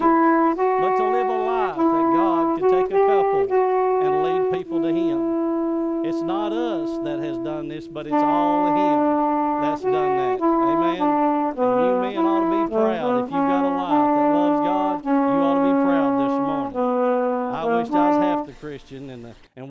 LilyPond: \new Staff \with { instrumentName = "saxophone" } { \time 4/4 \tempo 4 = 104 e'4 fis'2 e'4~ | e'8 fis'8 g'4 fis'2 | e'1~ | e'2 d'2~ |
d'4 fis'4 e'4 d'4 | b4 e'4 a8 b8 cis'4 | d'2 cis'2~ | cis'4 b4. ais8 d'4 | }